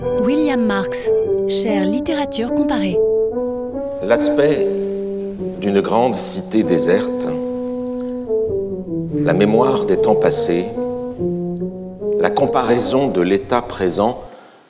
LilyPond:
\new Staff \with { instrumentName = "tuba" } { \time 4/4 \tempo 4 = 145 b2~ b8 a8 g4 | d'4 cis'4 d'4 a4 | b4 cis'4 d'4 g4~ | g4 fis2. |
b1 | a8 g8 fis8 e8 d4 gis4 | a4 ais4 b4 f4 | fis4 gis4 ais8 b8 cis'4 | }